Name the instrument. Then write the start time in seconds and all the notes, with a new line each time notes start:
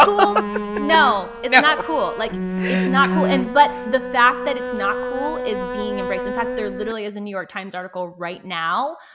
cello
0.00 G#3
1.14 A#3
2.31 F#3
3.43 B3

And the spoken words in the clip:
Cool? No, it's no. not cool. Like it's not cool. And but the fact that it's not cool is being embraced. In fact, there literally is a New York Times article right now